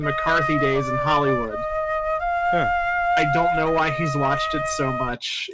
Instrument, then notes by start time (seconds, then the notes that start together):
flute
0.02 D#5
0.74 D5
1.48 D#5
2.20 F5
3.64 D#5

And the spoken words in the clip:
McCarthy days in Hollywood. Huh. I don't know why he's watched it so much.